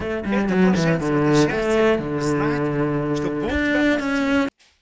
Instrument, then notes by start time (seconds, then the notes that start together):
cello
0.00 A3
0.25 G3
0.48 F#3
0.76 E3
1.00 D3
1.51 A3
1.99 D3
3.50 D4
3.99 C#4